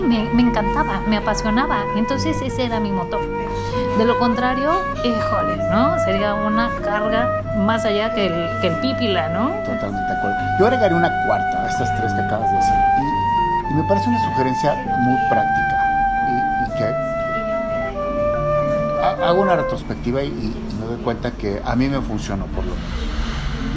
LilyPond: \new Staff \with { instrumentName = "flute" } { \time 4/4 \tempo 4 = 97 ais'2 b'2 | ais'2 b'4 cis''4 | dis''4 e''4 cis''4 dis''4 | e''1 |
fis''1 | g''4 ais''4 a''2 | g''2. e''4~ | e''4 d''2 c''4 | }